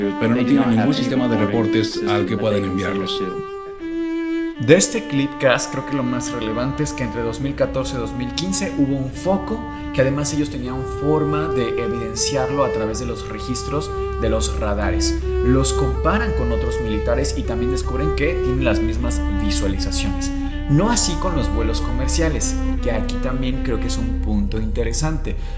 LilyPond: \new Staff \with { instrumentName = "viola" } { \time 4/4 \tempo 4 = 79 d'8 b8 c'8 d'8 e'8 f'8 g'4~ | g'4 e'4 d'2~ | d'2 cis'2 | d'2 g'2 |
a'4 g'2~ g'8 e'8 | fis'8 g'8 a'2 fis'8 g'8 | fis'8 e'8 d'4 cis'4 d'4~ | d'4. c'8 b4 c'4 | }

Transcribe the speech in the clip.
pero no tienen ningún sistema de reportes al que puedan enviarlos. De este clipcast creo que lo más relevante es que entre 2014 y 2015 hubo un foco que además ellos tenían forma de evidenciarlo a través de los registros de los radares. Los comparan con otros militares y también descubren que tienen las mismas visualizaciones. No así con los vuelos comerciales, que aquí también creo que es un punto interesante,